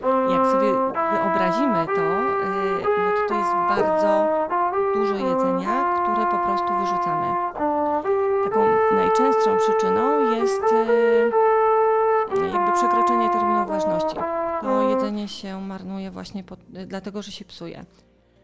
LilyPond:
\new Staff \with { instrumentName = "trombone" } { \time 4/4 \tempo 4 = 127 c'2 e'2 | g'2 gis'4 f'4 | dis'4. f'8 g'4 c'4 | f'1 |
d'4 g'4 a'2~ | a'2 g'8 a'8 ais'4 | a'2 g'8 f'4.~ | f'4 dis'4 e'4 c'4 | }